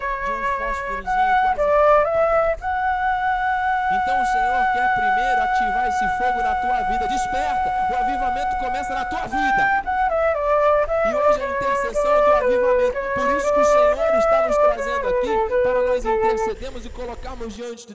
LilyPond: \new Staff \with { instrumentName = "flute" } { \time 4/4 \tempo 4 = 116 cis''2 fis''4 d''4 | e''4 fis''2.~ | fis''1~ | fis''1~ |
fis''2 g''4 fis''8 e''8 | d''4 e''8 d''8 cis''4 d''4 | b'4 cis''4 d''4 e''4 | d''8 cis''8 b'8 a'8 b'4 a'4 | }